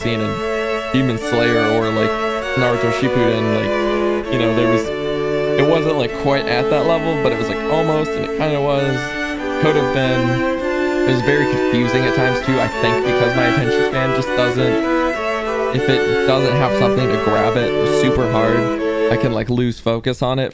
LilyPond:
<<
  \new Staff \with { instrumentName = "violin" } { \time 4/4 \tempo 4 = 99 e''2 fis''4 e''4 | fis''8 e''8 d''2 cis''4 | d''2 e''2~ | e''2~ e''8 fis''4 g''8~ |
g''4. a''2 g''8~ | g''8 a''4 g''4 fis''8 e''8 fis''8 | e''2 fis''4 d''4 | e''4 d''4 e''4 cis''4 | }
  \new Staff \with { instrumentName = "violin" } { \time 4/4 cis''2 d''4 cis''4~ | cis''4 b'2 a'4~ | a'1~ | a'2.~ a'8 g'8~ |
g'8 c''2 b'4.~ | b'8 e''8 cis''8 d''8 e''8 a'8 b'4 | a'8 b'8 cis''8 b'8 a'4 b'4 | cis''4 a'4 b'4 a'4 | }
  \new Staff \with { instrumentName = "viola" } { \time 4/4 a'1 | fis'2 f'4 e'4 | fis'2 cis'2~ | cis'2~ cis'8 d'4.~ |
d'8 e'4 f'4 fis'4 g'8~ | g'8 c''8 fis'4 e'8 fis'8 g'8 fis'8 | e'4 a'8 g'8 fis'4. g'8~ | g'8 a'8 fis'4 e'2 | }
  \new Staff \with { instrumentName = "cello" } { \time 4/4 a2 d'4 a4 | ais4 b8 a8 gis4 a4 | d2 a2~ | a2~ a8 d'4 b8~ |
b8 c'4 d'4 dis'4 e'8~ | e'16 b16 cis'8 a8 b8 cis'8 d'8 e'8 d'8 | cis'8 b8 a4 d'8 cis'8 b8 g8 | a4 d4 gis4 a4 | }
>>